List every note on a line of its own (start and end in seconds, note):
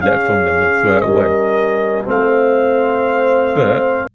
0.00 1.02 C#4
0.00 2.05 C#4
0.00 1.05 G#4
0.00 1.01 F5
1.01 2.07 G3
1.01 2.07 A#4
1.01 2.03 D#5
2.05 4.07 A3
2.05 4.07 C4
2.05 4.07 C5
2.05 4.07 F5